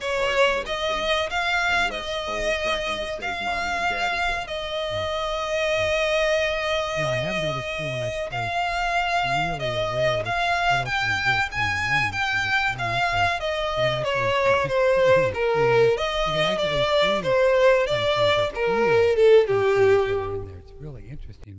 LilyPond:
\new Staff \with { instrumentName = "violin" } { \time 4/4 \tempo 4 = 94 cis''4 dis''4 f''4 dis''4~ | dis''4 f''2 dis''4~ | dis''1~ | dis''4 f''2 dis''4 |
f''4 g''4 gis''4 g''4 | f''4 dis''4 cis''4 c''4 | ais'4 dis''4 d''4 c''4 | d''4 ais'4 a'8 g'4. | }